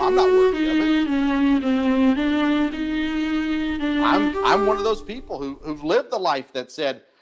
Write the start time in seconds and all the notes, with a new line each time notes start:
0.00 F#4
0.53 D#4
1.06 C#4
1.61 C4
2.15 D4
2.72 D#4
3.79 D4
4.33 G4